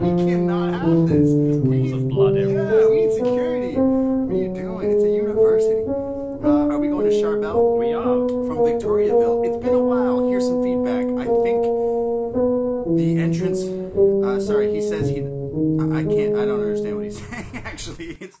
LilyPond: \new Staff \with { instrumentName = "tuba" } { \time 4/4 \tempo 4 = 112 f4. e8 d4 c4 | g4 a4 b4 c'4 | fis4 gis4 a4 cis'4 | d'4 gis4 ais4 b4 |
ais8 gis8 ais4 b2~ | b4 ais2 b4 | e4 fis4 g4 gis4 | cis4 dis4 gis2 | }